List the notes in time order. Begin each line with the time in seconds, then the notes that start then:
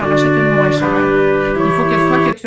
0.00 D3 D4 F#4 D5
0.79 G3 G4 B4
1.54 E3 E4 C#5